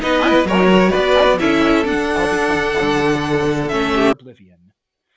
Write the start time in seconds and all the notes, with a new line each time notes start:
0.00 B3 D#4 B4 D#5
0.22 E4
0.44 F#3 F#4 A#4 C#5
0.90 B3 B4 D5
1.39 C#4 E4 A4 E5
1.84 D4 F#5
2.80 D3
3.68 A3 C#4 E5
3.94 G4